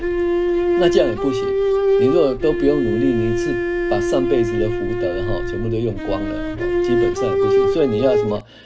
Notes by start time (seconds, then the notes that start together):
0.00 F4
1.16 G4
2.40 F4
5.96 D#4
6.59 F4
7.15 G4
7.75 G#4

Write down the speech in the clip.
那这样也不行。你如果都不用努力，你是把上辈子的福德哈全部都用光了哈，基本上也不行。所以你要什么？